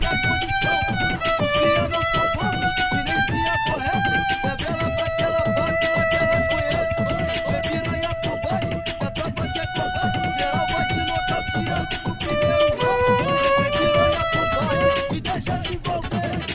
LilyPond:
\new Staff \with { instrumentName = "violin" } { \time 4/4 \tempo 4 = 127 fis''4 g''4 fis''8 e''8 d''4 | e''4 fis''4. g''8 a''4 | g''2 e''2~ | e''1~ |
e''1 | fis''1~ | fis''2 d''4 b'4 | cis''4 d''4 e''4 cis''4 | }